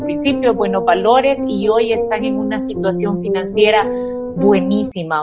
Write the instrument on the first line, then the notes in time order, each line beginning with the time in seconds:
tuba
0.00 D4
0.29 C4
0.55 A#3
1.36 C4
1.62 A3
1.93 A#3
2.19 C4
2.74 F3
3.25 G3
3.54 A3
3.81 B3
4.37 C4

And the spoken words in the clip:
principios, buenos valores y hoy están en una situación financiera buenísima.